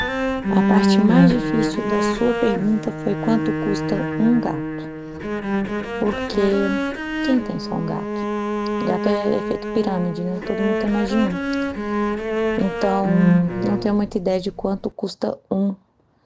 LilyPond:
\new Staff \with { instrumentName = "cello" } { \time 4/4 \tempo 4 = 138 c'4 g4. f8 dis4 | gis4 ais4 dis2~ | dis1 | gis8 g8 gis8 ais8 c'8 gis8 cis'4 |
dis'4 gis2.~ | gis1 | a4 ais8 c'8 cis'4 gis4 | a4 ais4 f4 ais,4 | }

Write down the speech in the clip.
A parte mais difícil da sua pergunta foi quanto custa um gato. Porque quem tem só um gato? Gato é efeito pirâmide, né? Todo mundo tem mais de um. Então, não tenho muita ideia de quanto custa um.